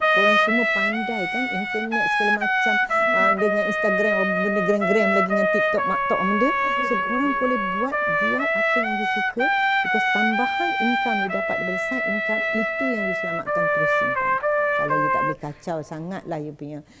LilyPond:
\new Staff \with { instrumentName = "trumpet" } { \time 4/4 \tempo 4 = 125 dis''4 e''4 fis''2 | gis''4 fis''4 e''4 dis''4~ | dis''2 e''4 dis''4 | cis''1~ |
cis''8 d''4 e''4 fis''4 g''8~ | g''8 fis''4 g''2 e''8~ | e''1 | d''4. c''8 d''4 c''4 | }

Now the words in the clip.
Korang semua pandai kan? Internet segala macam uh, dengan Instagram, apa benda gram-gram lagi dengan TikTok, maktok benda. So korang boleh buat, jual apa yang you suka because tambahan income you dapat daripada side income, itu yang you selamatkan terus simpan. Kalau you tak boleh kacau sangatlah you punya